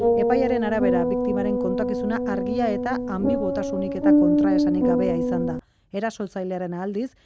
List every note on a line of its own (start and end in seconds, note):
0.00 0.79 A#3
0.79 3.19 B3
3.23 4.01 C#4
4.01 4.80 D4
4.80 5.59 B3